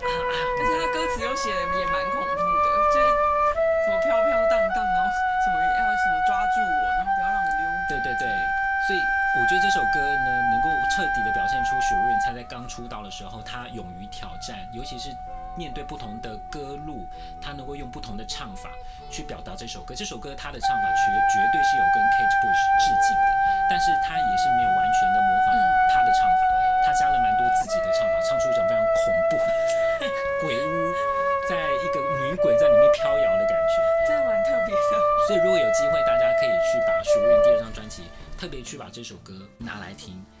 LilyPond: \new Staff \with { instrumentName = "flute" } { \time 4/4 \tempo 4 = 51 b'4 cis''4 d''4 e''4 | fis''2 g''2~ | g''2~ g''8 fis''4.~ | fis''1~ |
fis''4. g''2~ g''8~ | g''8 fis''2. e''8~ | e''4. cis''2 d''8 | e''4. d''8 e''4. d''8 | }